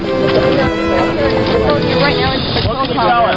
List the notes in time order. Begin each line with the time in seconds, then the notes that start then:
0.00 C3 E4 G4 C5
0.57 G#3 B4 E5
1.15 A3 A4 C5
1.73 E3 B4
2.04 G#4